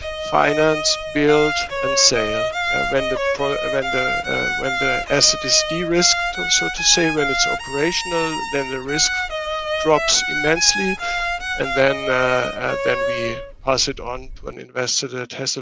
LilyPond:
\new Staff \with { instrumentName = "violin" } { \time 4/4 \tempo 4 = 142 dis''2. f''4 | cis''4 dis''4 f''4 dis''8 cis''8 | dis''4 f''4 fis''4 f''4 | dis''2 f''4 fis''4 |
gis''4 f''4 ais''2~ | ais''4 fis''4 dis''4. e''8 | fis''4 gis''4 f''4 fis''8 f''8 | dis''2 cis''2 | }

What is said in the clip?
finance, build, and sale. Yeah, when the pro, when the uh, when the asset is de-risked, so to say, when it's operational, then the risk drops immensely, and then uh, uh, then we pass it on to an investor that has a